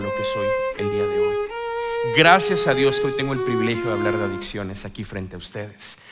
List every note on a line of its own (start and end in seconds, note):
0.00 0.74 C5
0.76 1.49 G#4
1.49 2.23 A#4
2.24 3.34 G#4
3.34 3.71 F#4
3.72 4.46 F4